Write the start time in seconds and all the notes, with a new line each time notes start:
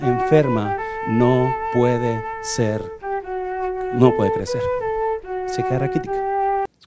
0.00 F#4
0.41 B4
0.63 G4
0.77 A4
3.01 G4
3.23 F#4
4.02 A4
4.45 B4
4.80 A4
5.23 F#4
6.06 G4